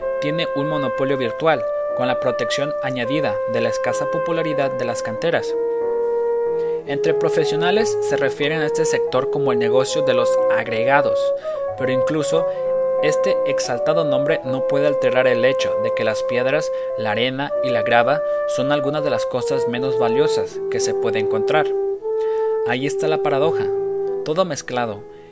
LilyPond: \new Staff \with { instrumentName = "horn" } { \time 4/4 \tempo 4 = 79 c''2 d''2 | c''2. ais'4~ | ais'4 gis'2 ais'4 | gis'4 c''4 cis''4 dis''16 cis''16 c''8 |
cis''8 c''4. d''4 c''4~ | c''2. d''4~ | d''4 c''8 ais'8 a'4 g'4~ | g'4 a'4 g'2 | }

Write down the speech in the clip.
tiene un monopolio virtual, con la protección añadida de la escasa popularidad de las canteras. Entre profesionales se refieren a este sector como el negocio de los agregados, pero incluso este exaltado nombre no puede alterar el hecho de que las piedras, la arena y la grava son algunas de las cosas menos valiosas que se puede encontrar. Ahí está la paradoja. Todo mezclado,